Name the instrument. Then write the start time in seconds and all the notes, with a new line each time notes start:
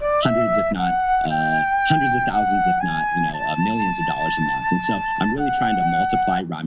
flute
0.00 D5
0.22 E5
0.76 F#5
1.29 G5
2.31 F#5
2.80 G#5
3.32 A5
5.37 F#5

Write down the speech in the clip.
hundreds, if not uh, hundreds of thousands, if not you know uh, millions of dollars a month. And so I'm really trying to multiply